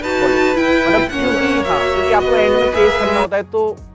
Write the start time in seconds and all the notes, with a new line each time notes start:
0.00 D#4 F#4 B4 A5
0.54 E4 G5
1.09 A#3 C#4 C#5 F#5
1.64 F#4 E5
2.17 B3 B4 D#5
2.72 A#3 G#4 E5
2.99 G#3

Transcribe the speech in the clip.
बॉलिंग मतलब क्योंकि हाँ क्योंकि आपको एंड में चेस करना होता है तो